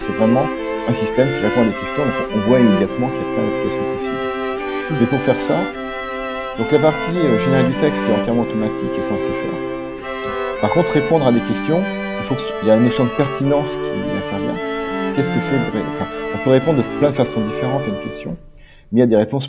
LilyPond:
<<
  \new Staff \with { instrumentName = "violin" } { \time 4/4 \tempo 4 = 105 c''2 f''4 e''4 | d''4 c''2 e''4 | g''4. f''8 e''4. f''8~ | f''8 e''4 d''4 c''4.~ |
c''4. e''4 fis''4 g''8~ | g''4. e''2 d''8~ | d''4. e''4 f''4 e''8~ | e''2 d''2 | }
  \new Staff \with { instrumentName = "violin" } { \time 4/4 g'4 a'4. b'8 c''4 | b'4 g'2.~ | g'2.~ g'8 a'8 | b'8 c''4 b'4 g'4.~ |
g'4. c''2 d''8~ | d''2~ d''8 cis''4 a'8~ | a'1~ | a'4. g'8 fis'2 | }
  \new Staff \with { instrumentName = "viola" } { \time 4/4 e'2 f'4 g'4~ | g'8 f'8 e'2 c'4 | d'8 c'8 d'4 c'2~ | c'8 a4 d'4 e'4.~ |
e'4. g'4 a'4 d'8~ | d'8 b'4 a'4. g'8 fis'8~ | fis'8 d'4 cis'4 d'4.~ | d'4 cis'4 a2 | }
  \new Staff \with { instrumentName = "cello" } { \time 4/4 c'4 a4 d'4 c'4 | g4 c2 c'4 | b2 c'4. a8~ | a8 f4 g4 c4.~ |
c4. c'8 b8 a4 g8~ | g4. a2 d8~ | d4. a8 g8 f8 e8 d8 | a4 a,4 d2 | }
>>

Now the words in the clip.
C'est vraiment un système qui répond à des questions. Donc on, voit immédiatement qu'il y a plein d'applications possibles. Mmh. Mais pour faire ça, donc la partie euh, générer du texte, c'est entièrement automatique et censé faire. Par contre, répondre à des questions, il faut qu'il y a la notion de pertinence qui intervient. Qu'est-ce que c'est de enfin, on peut répondre de plein de façons différentes à une question, mais il y a des réponses